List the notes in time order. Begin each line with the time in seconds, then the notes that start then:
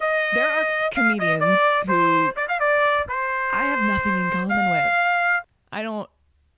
0.00 D#5
0.94 F5
1.18 D#5
1.39 D5
1.88 C5
2.35 D5
2.48 F5
2.59 D5
3.08 C5
4.48 F5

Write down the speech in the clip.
There are comedians who I have nothing in common with. I don't.